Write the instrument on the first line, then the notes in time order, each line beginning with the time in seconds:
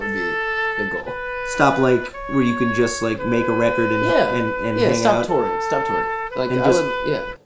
oboe
0.00 A4
1.05 B4
2.12 C#5
3.18 B4
5.28 A4
6.31 B4